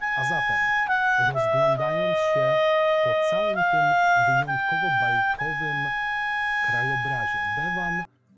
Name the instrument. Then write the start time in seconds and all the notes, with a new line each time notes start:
clarinet
0.00 G#5
0.88 F#5
1.33 E5
1.77 D#5
3.54 F5
4.46 G5
5.37 G#5